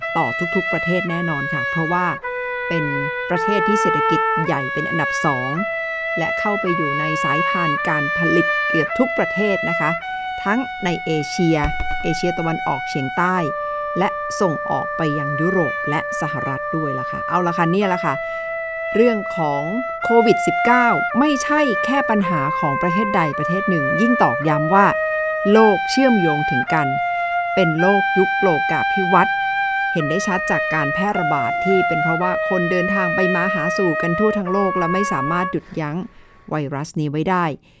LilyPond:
\new Staff \with { instrumentName = "trumpet" } { \time 4/4 \tempo 4 = 54 e''4 cis''4 b'4 a'4 | cis''4 e''4 cis''4 d''4 | e''4 fis''2. | d''1 |
e''2 f''4 d''4 | c''4 d''4 dis''4 g''4 | f''4 g''2 dis''4 | f''4 dis''2 cis''4 | }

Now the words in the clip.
ต่อทุกๆประเทศแน่นอนค่ะ เพราะว่าเป็นประเทศที่เศรษฐกิจใหญ่เป็นอันดับสองและเข้าไปอยู่ในสายพานการผลิตเกือบทุกประเทศนะคะทั้งในเอเชียเอเชียตะวันออกเฉียงใต้และส่งออกไปยังยุโรปและสหรัฐด้วยล่ะค่ะ เอาละค่ะเนี่ยละค่ะเรื่องของโควิด -19 ไม่ใช่แค่ปัญหาของประเทศใดประเทศหนึ่ง ยิ่งตอกย้ำว่า โลกเชื่อมโยงถึงกันเป็นโลกยุคโลกาภิวัตน์เห็นได้ชัดจากการแพร่ระบาดที่เป็นเพราะว่าคนเดินทางไปมาหาสู่กันทั่วทั้งโลก และไม่สามารถหยุดยั้งไวรัสนี้ไว้ได้